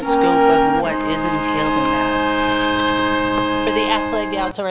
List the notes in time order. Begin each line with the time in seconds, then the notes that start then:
0.00 A#3 C#4 A#4 G5
0.83 G#3 D#4 C5 G#5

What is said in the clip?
scope of what is entailed in that. For the athletic, outdoor